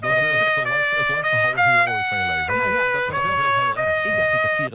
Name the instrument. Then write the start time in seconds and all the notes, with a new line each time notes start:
trumpet
0.02 D#5
0.64 D5
1.22 D#5
1.56 F5
1.87 F#5
2.48 B4
3.11 C#5
3.76 D#5